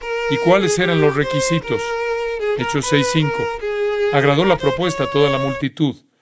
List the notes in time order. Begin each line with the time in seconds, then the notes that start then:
0.01 A#4
0.59 G#4
0.80 G4
1.21 C5
1.62 A#4
2.39 G#4
2.58 A#4
2.82 B4
3.19 A#4
3.60 G#4
4.38 A#4
4.59 C5
4.81 C#5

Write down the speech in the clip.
¿Y cuáles eran los requisitos? Hechos 6.5. Agradó la propuesta a toda la multitud,